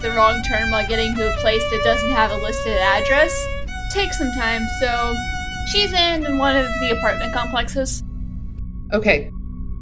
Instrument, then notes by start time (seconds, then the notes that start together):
violin
0.00 F#5
0.43 G5
0.91 F#5
1.15 E5
1.36 D5
2.27 C#5
3.67 F#5
6.21 E5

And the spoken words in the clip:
the wrong turn while getting to a place that doesn't have a listed address takes some time, so she's in one of the apartment complexes. Okay,